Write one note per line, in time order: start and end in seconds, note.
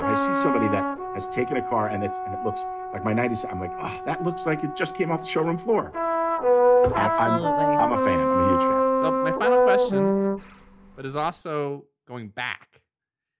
0.00 0.96 C#4
0.96 5.92 F#4
5.94 6.41 E4
6.41 6.91 B3
6.93 7.42 E4
7.42 7.92 D4
7.92 9.41 C4
9.42 9.88 B3
9.88 10.37 G3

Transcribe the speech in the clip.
If I see somebody that has taken a car and it's, and it looks like my 90s, I'm like, oh, that looks like it just came off the showroom floor. I- I'm- Absolutely. I'm a fan. I'm a huge fan. So my final question, but is also going back.